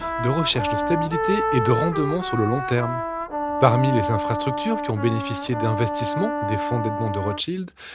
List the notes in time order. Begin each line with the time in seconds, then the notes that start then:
0.00 E4
0.57 D4
1.10 A4
1.92 G4
2.20 F#4
2.75 E4
3.30 D4
4.94 C#4
5.50 D4